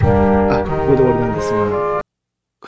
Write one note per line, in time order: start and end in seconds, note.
0.00 0.67 G3
0.00 0.67 A#3
0.00 0.66 D4
0.00 0.66 G4
0.66 1.34 D#3
0.66 1.68 D#4
0.66 1.34 G4
0.66 1.36 A#4
1.34 2.01 G#3
1.34 2.01 G#4
1.34 1.70 C5
1.70 2.01 F4
1.70 2.01 D5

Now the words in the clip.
あ、ここで終わりなんですが、